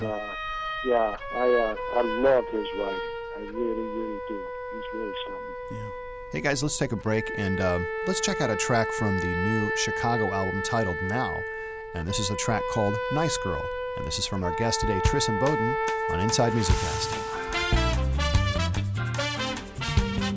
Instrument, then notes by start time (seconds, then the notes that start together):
oboe
0.00 D#5
1.19 C#5
1.75 B4
2.35 A#4
3.53 B4
7.04 A4
12.07 B4
14.42 A4